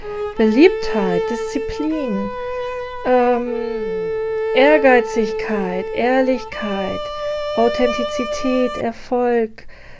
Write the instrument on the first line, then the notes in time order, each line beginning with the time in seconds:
violin
0.00 G#4
0.35 A4
1.91 B4
3.44 A4
6.51 D5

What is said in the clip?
Beliebtheit, Disziplin, ähm, Ehrgeizigkeit, Ehrlichkeit, Authentizität, Erfolg.